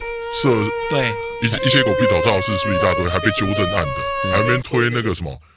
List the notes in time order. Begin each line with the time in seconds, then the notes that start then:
0.00 A#4
1.57 C5
2.29 C#5
3.06 D#5
3.83 C#5